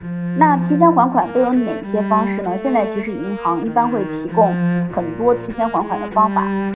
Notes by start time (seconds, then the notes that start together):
0.02 F3
1.22 A#3
1.54 A3
1.83 G3
2.45 A3
3.05 A#3
3.66 D#3
4.31 F3
4.89 A#2
5.52 A#3
5.81 G#3
6.14 G3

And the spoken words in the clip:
那提前还款都有哪些方式呢？现在其实银行一般会提供很多提前还款的方法，